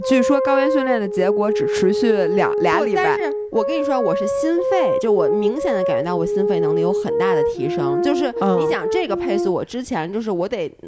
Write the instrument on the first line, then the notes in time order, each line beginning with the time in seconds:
horn
0.00 C5
1.02 G#4
3.52 C#5
4.54 C5
5.03 G#4
5.54 C#5
6.05 G#4
7.06 A#4
7.54 F4
8.32 A#4
8.80 A4
9.07 F4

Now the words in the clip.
据说高原训练的结果只持续两俩礼拜。但是我跟你说，我是心肺，就我明显的感觉到我心肺能力有很大的提升。就是你想这个配速，我之前就是我得